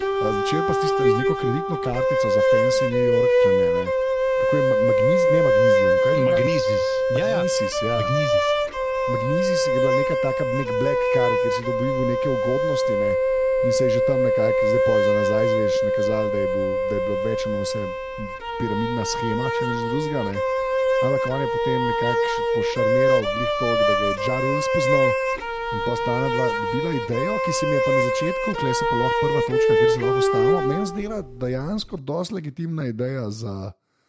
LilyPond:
\new Staff \with { instrumentName = "violin" } { \time 4/4 \tempo 4 = 62 g'2 c''4 b'4 | c''1 | d''4 c''2 b'4 | c''1~ |
c''2. ais'4~ | ais'4 c''4 ais'4. c''8 | d''4 c''4~ c''16 ais'4.~ ais'16 | c''4. ais'4 a'8 g'4 | }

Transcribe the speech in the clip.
A, Začel pa s, tiste, z neko kreditno kartico za Fancy New York, že ne. ne. Kako je ma- magniz, ne magnezijum, kaj je že? bilo? Magnizis. Ja, ja. Magnizis, ja. Magnizis. Magnizis je bila neka taka, nek black card, kjer si dobil neke ugodnosti. Ne? In se je že tam nekako, zdaj pa za nazaj zveš, nakazali, da je, bil, da je bilo več ali manj vse piramidna schema, če neč drugega. Ne? Ampak on je potem nekako pošarmiral glih to, da ga je Džarul spoznal. In pa sta ona dva dobila idejo, ki se mi je pa na začetku, kle se pa lahko prva točka, kjer se lahko ostavimo. Meni zdela dejansko dosti legitimna ideja za,